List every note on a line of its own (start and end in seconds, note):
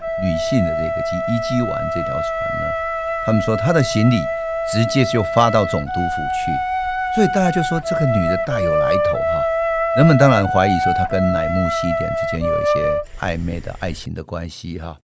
0.00 5.85 E5
5.85 7.81 F#5
7.82 8.47 E5
8.48 9.13 D5
9.13 10.42 E5
10.42 11.07 F#5
11.08 12.39 E5
12.40 13.05 D5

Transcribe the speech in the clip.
女性的这个机伊基丸这条船呢，他们说他的行李直接就发到总督府去，所以大家就说这个女的大有来头哈。人们当然怀疑说他跟乃木希典之间有一些暧昧的爱情的关系哈。